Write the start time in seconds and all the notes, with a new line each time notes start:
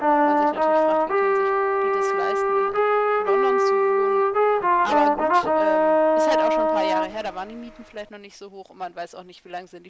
0.00 D4
0.55 D#4
1.09 G4
2.73 G#4
3.25 G4
4.34 G#4
4.61 F4
4.90 D4
5.18 D#4
5.30 F4
5.46 D#4